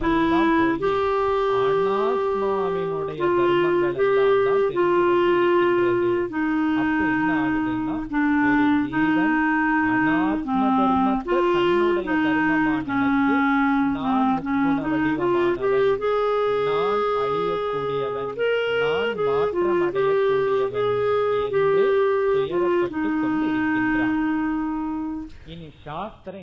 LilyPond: \new Staff \with { instrumentName = "clarinet" } { \time 4/4 \tempo 4 = 76 e'4 g'2. | f'4 g'4 f'2 | dis'2~ dis'16 d'4 dis'8.~ | dis'4~ dis'16 c'4 f'4 dis'8.~ |
dis'16 cis'4. c'8 cis'8 dis'8 f'8 g'16~ | g'16 gis'2. ais'8.~ | ais'16 gis'8 f'8 g'4 gis'4 g'8.~ | g'8 f'8 dis'2. | }